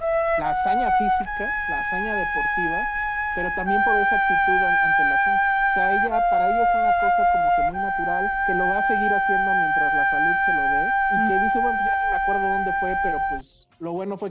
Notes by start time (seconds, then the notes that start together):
0.00 E5
0.42 F#5
1.25 G#5
3.66 G5
6.10 F5
7.72 G5